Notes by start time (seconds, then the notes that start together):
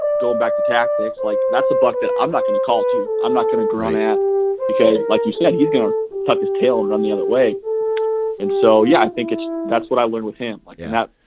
0.00 D5
1.17 C5
1.92 B4
2.30 C5
2.68 B4
3.05 A4
3.84 G4
4.58 C5
4.94 A#4
5.33 A4
6.11 G4
7.63 A4
8.38 G4
8.74 F4
9.12 E4